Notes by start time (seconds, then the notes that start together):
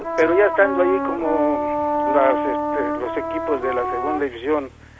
0.00 E4
0.59 C#4
1.23 D4
3.01 E4
3.61 F#4